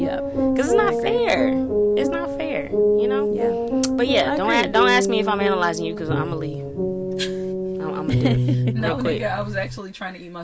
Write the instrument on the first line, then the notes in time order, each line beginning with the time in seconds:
tuba
0.00 C#4
0.35 C4
0.67 A#3
1.35 C4
1.69 G#3
2.00 C#4
2.71 G#3
3.38 A#3
3.70 C4
4.05 C#4
4.73 G3
5.37 G#3
6.09 C#3
6.76 F#3
8.11 B2